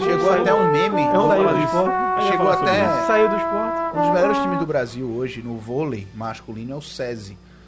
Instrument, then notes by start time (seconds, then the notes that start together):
trombone
0.00 G4
0.46 A4
0.91 D4
1.41 E4
1.85 F#4
2.78 E4
3.94 D4
4.20 C#4